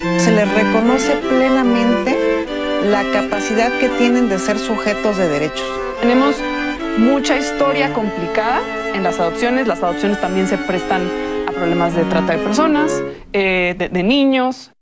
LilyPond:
<<
  \new Staff \with { instrumentName = "violin" } { \time 4/4 \tempo 4 = 146 a''4 g''4 f''4 e''4 | d''4 c''4 d''4 e''4 | g''4. f''8 e''2~ | e''2~ e''8 f''4 g''8~ |
g''8 e''4 f''2 e''8~ | e''1 | fis''1 | f''4 dis''2 cis''4 | }
  \new Staff \with { instrumentName = "violin" } { \time 4/4 c''4 b'4 a'4 g'8 c''8 | b'4 a'4 g'2~ | g'1~ | g'4. c''2 b'8~ |
b'8 a'2.~ a'8~ | a'1~ | a'2 gis'2~ | gis'4 ais'4 gis'8 fis'8 f'4 | }
  \new Staff \with { instrumentName = "viola" } { \time 4/4 e'4 d'4 c'8 d'8 e'16 f'16 g'8~ | g'8 f'8 e'4 d'4 c'4 | d'8 c'8 d'4 c'2~ | c'4. g'4 a'4 d'8~ |
d'8 e'4 d'2 cis'8~ | cis'1 | d'2 dis'2 | cis'2 c'4 gis4 | }
  \new Staff \with { instrumentName = "cello" } { \time 4/4 f4 g4 a8 b8 c'4 | g4 a4 b4 c'4 | b2 c'2~ | c'2 b8 a4 b8~ |
b8 cis'4 d'4 d4 a8~ | a1 | d'4 cis'4 c'2 | cis'4 fis4 gis4 cis4 | }
>>